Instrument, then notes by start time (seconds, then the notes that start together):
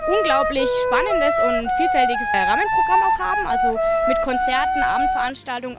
flute
0.00 D#5
0.57 B4
1.08 E5
1.63 F#5
2.13 G#5
2.64 A5
3.19 G#5
3.46 F#5
3.74 E5
4.27 F#5